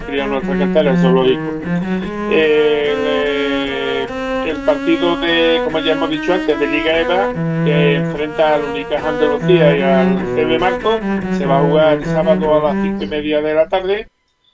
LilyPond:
\new Staff \with { instrumentName = "cello" } { \time 4/4 \tempo 4 = 147 ais8 gis8 fis4 f4 dis4 | f8 fis8 gis4 ais4 c'4 | cis'4 ais4 c'4 cis'4~ | cis'4 b4 cis'4 dis'4 |
e'4 b4 e2 | ais2 b4 e4 | fis4 b,4 b8 a8 g8 fis8 | e4 d8 e8 fis8 d8 g4 | }